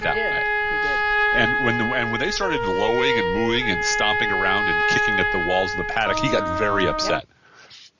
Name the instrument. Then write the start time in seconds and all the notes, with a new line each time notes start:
oboe
0.01 G#4
2.41 A#4
3.59 G#4
6.03 D#4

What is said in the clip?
that did. way. He did. And when the, and when they started lowing and mooing and stomping around and kicking at the walls of the paddock, he got very upset.